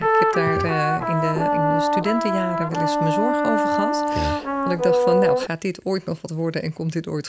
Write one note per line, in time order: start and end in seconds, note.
0.01 0.33 A4
0.33 0.67 G4
0.68 1.01 F#4
1.01 1.35 E4
1.38 2.04 D4
2.04 2.72 E4
2.73 4.43 D4
4.43 4.77 C#4
4.77 5.45 B3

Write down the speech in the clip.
Ik heb daar eh, in, de, in de studentenjaren wel eens mijn zorgen over gehad. Ja. Want ik dacht van, nou, gaat dit ooit nog wat worden en komt dit ooit